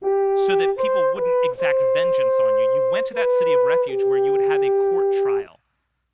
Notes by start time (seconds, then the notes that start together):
0.02 G4
0.77 C5
1.16 B4
1.58 C5
3.13 B4
3.88 G4